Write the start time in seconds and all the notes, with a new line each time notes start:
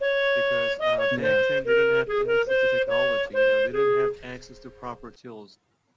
0.00 C#5
0.79 D#5
0.98 C#5
1.21 C5
1.64 A#4
2.07 G#4
2.25 A#4
2.46 C5
2.87 C#5
3.33 C5
3.71 G#4